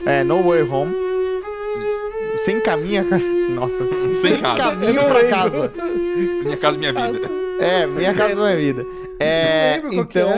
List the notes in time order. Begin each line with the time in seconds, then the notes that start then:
0.00 F4
0.69 F#4
1.42 G#4
2.11 A4
2.89 F4
3.59 F#4
4.29 G#4
5.74 F4
6.46 F#4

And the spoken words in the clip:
É No Way Home. Isso. Sem caminho. Nossa. Sem casa. caminho pra casa. Minha casa, minha vida. É, Minha Casa Minha Vida. É, então,